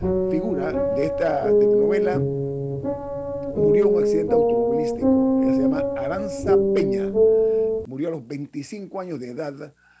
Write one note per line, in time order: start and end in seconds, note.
0.01 0.72 F#3
0.72 1.43 C#4
1.43 2.13 G#3
2.13 2.83 C#3
2.83 3.54 C#4
3.56 4.27 G#3
4.28 5.00 A#3
5.01 5.72 C4
5.72 6.44 C#4
6.46 7.13 G3
7.13 7.84 A3